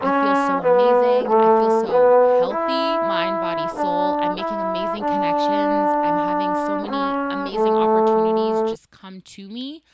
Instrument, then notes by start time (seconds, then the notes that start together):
trombone
0.01 C#4
0.62 B3
1.25 A3
1.91 B3
2.50 E4
3.75 D4
4.37 E4
4.99 D4
6.88 C#4
7.51 A3